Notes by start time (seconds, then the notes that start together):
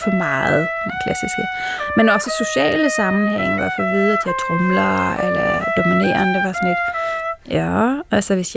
0.00 E5
0.89 F#5
1.78 D5
2.27 D#5
3.37 E5
3.58 F#5
3.78 E5
4.26 C5
5.16 D5
5.61 E5
6.03 G5
6.53 F5
6.93 E5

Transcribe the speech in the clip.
for meget, den klassiske. Men også i sociale sammenhæng, hvor jeg får at vide, at jeg trumler eller dominerende, var sådan et, ja, altså hvis